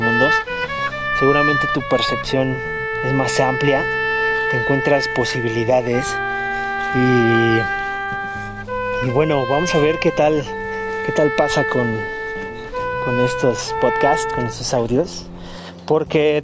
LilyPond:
\new Staff \with { instrumentName = "oboe" } { \time 4/4 \tempo 4 = 132 a'4 b'8 cis''8 d''2 | cis''4 a'2.~ | a'1~ | a'4 g'2.~ |
g'2. b'4 | c''2. a'4~ | a'1 | b'2 a'2 | }